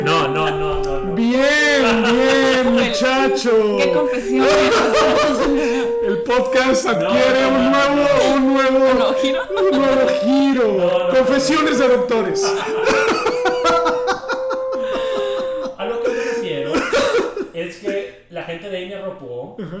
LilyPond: \new Staff \with { instrumentName = "horn" } { \time 4/4 \tempo 4 = 114 g'2~ g'8 c''8 ais'4~ | ais'4 c''8 d''8 g'8 a'8 b'4 | g'4 a'4 ais'2 | c''4 d''4 e''4 d''4 |
c''2 d''2 | c''2 b'4 g'4 | a'4 b'2 c''4~ | c''2 ais'2 | }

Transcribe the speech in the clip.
No, no, no, no. no. Bien, bien, muchacho. ¡Qué confesión! El podcast adquiere no, no, un nuevo, un nuevo, ¿Un nuevo giro? un nuevo giro. No, no, Confesiones de doctores. A lo que me refiero es que la gente de ahí me arropó.